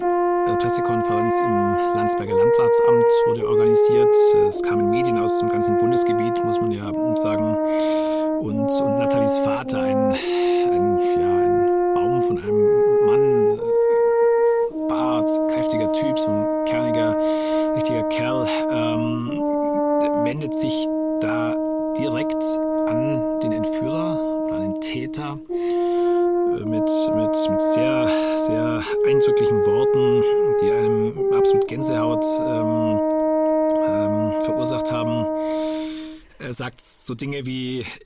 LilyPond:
\new Staff \with { instrumentName = "horn" } { \time 4/4 \tempo 4 = 53 f'2 ais'4 gis'4 | f'2 dis'4. cis'8~ | cis'8 c'8 f'2 gis'4 | ais'4 dis'2.~ |
dis'4 d'4 dis'2~ | dis'2~ dis'8 f'4 dis'8~ | dis'4. gis'2 g'8 | dis'1 | }